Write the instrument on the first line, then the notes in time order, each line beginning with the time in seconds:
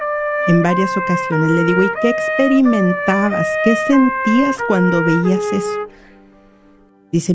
trumpet
0.00 D5
0.67 C5
1.31 A#4
1.95 D#5
2.64 D5
3.29 D#5
3.92 C5
4.59 A#4
5.24 G#4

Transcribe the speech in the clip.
En varias ocasiones le digo, ¿y qué experimentabas? ¿Qué sentías cuando veías eso? Dice,